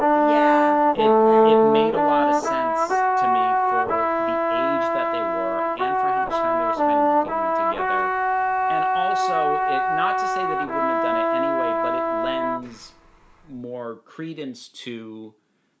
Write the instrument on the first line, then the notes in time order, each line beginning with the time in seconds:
trombone
0.00 D4
0.96 A3
1.94 D4
2.43 E4
2.89 F#4
3.88 E4
5.79 F#4
6.29 E4
6.77 D4
7.28 E4
7.77 F#4
10.68 E4